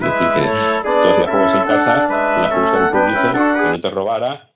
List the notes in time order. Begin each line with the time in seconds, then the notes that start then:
0.00 G#3 E4 B4 E5
0.39 A3 A4 C#5
0.83 B3 D4 G#4 D5
1.24 C#4 E4 A4 E5
1.66 D4 F#5
2.08 G#3 B4 E5
2.49 A3 C#4 A4
2.73 F#5
2.91 B3 D4 B4 G5
3.13 C#4 E4
3.32 D4 F#4 A4 F#5
3.54 G#4 B4